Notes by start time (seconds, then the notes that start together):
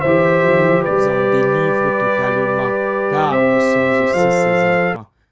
0.00 E3 G4 C5 E5
0.42 F3
0.82 G3 B4 D5
3.30 C4 C5 E5
4.13 F3 A4 F5